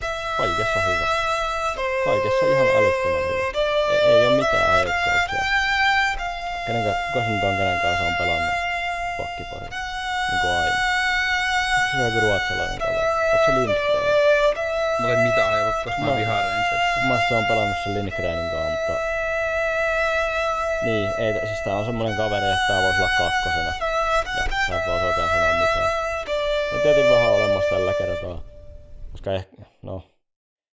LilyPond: \new Staff \with { instrumentName = "violin" } { \time 4/4 \tempo 4 = 68 e''2 c''2 | d''4 e''8 f''8 g''4 f''4~ | f''2. fis''4~ | fis''2~ fis''8 e''4 d''8~ |
d''8 e''4. f''2~ | f''8 e''2.~ e''8~ | e''4 fis''2 e''8 fis''16 g''16 | e''4.~ e''16 d''2~ d''16 | }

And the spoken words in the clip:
kaikessa hyvä. Kaikessa ihan älyttömän hyvä. Ei, ei ole mitään heikkouksia. Kenenkä, kuka se nyt on, kenen kanssa on pelannut pakkipari? Niin kuin aina. Onko se joku ruotsalainen kaveri? Onko se Lindgren? Mulla ei mitään hajua, koska mä, Mä- mä vihaan Rangersia. Mielestä se on pelannut sen Lindgrenin kanssa, mutta niin, ei, siis tää on semmoinen kaveri, että tää voisi olla kakkosena. Ja sä et voisi oikein sanoa mitään. Nyt jätin vähän olemassa tällä kertaa, koska ehkä, no,